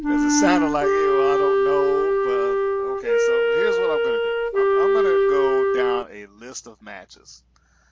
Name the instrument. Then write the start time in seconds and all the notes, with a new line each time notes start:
clarinet
0.00 D4
0.80 G4
3.03 A#4
4.52 G4